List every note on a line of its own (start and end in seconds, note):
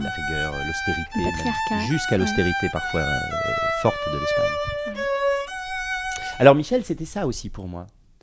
0.00 0.51 F#5
0.51 1.06 G5
1.11 1.90 A5
1.90 2.17 F#5
2.18 2.73 G5
2.75 3.30 F#5
3.30 3.84 E5
3.84 4.94 D5
4.95 5.47 C#5
5.47 6.57 F#5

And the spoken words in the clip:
la rigueur, l'austérité, jusqu'à ouais. l'austérité parfois euh, forte de l'Espagne. Ouais. Alors Michel, c'était ça aussi pour moi.